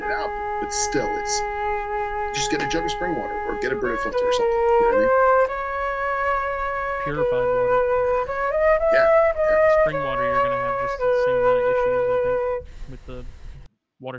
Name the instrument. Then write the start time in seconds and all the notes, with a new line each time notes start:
flute
0.00 G#4
3.83 C#5
4.11 B4
4.38 A#4
4.91 C5
5.47 C#5
7.16 B4
8.26 C#5
8.51 D#5
8.79 E5
9.35 D#5
9.91 C#5
10.98 B4